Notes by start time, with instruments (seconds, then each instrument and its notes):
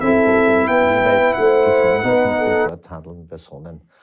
0.00 tuba C4, trombone E4, horn A4, trumpet E5
0.67 tuba B3, horn B4, trumpet G5
1.33 tuba A3, trumpet F#5
1.39 horn C5
2.01 tuba B3, trombone D#4, horn B4
2.38 horn A4